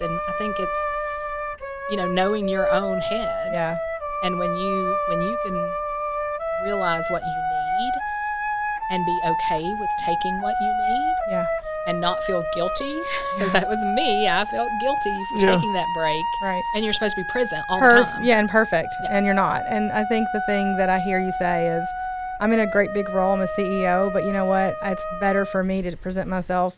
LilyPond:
\new Staff \with { instrumentName = "flute" } { \time 4/4 \tempo 4 = 75 d''2 cis''4 d''8 e''8~ | e''4 d''2. | e''4 fis''4 gis''4 a''4 | gis''4 fis''4 e''8 dis''4. |
cis''4 fis''4 gis''4 ais''4~ | ais''4 gis''2~ gis''8 fis''8~ | fis''1 | e''8 dis''2.~ dis''8 | }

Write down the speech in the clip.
And I think it's, you know, knowing your own head. Yeah. And when you when you can realize what you need and be okay with taking what you need Yeah. And not feel guilty because that was me. I felt guilty for Yeah. taking that break. Right. And you're supposed to be present all the time. yeah, and perfect, and you're not. And I think the thing that I hear you say is, I'm in a great big role. I'm a CEO, but you know what? It's better for me to present myself